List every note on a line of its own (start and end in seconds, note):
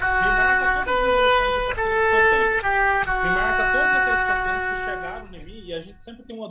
0.00 0.86 F#4
0.86 1.74 B4
1.76 2.62 A4
2.62 3.05 G4
3.05 5.26 F#4